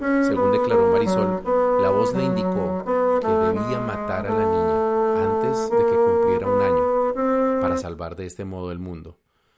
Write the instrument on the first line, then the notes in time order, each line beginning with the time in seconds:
bassoon
0.00 C#4
0.34 B3
0.69 A#3
1.04 F#3
1.44 B3
2.13 F#3
2.85 B3
3.22 A3
3.53 G#3
4.26 A3
5.69 A#3
6.43 B3
7.14 C4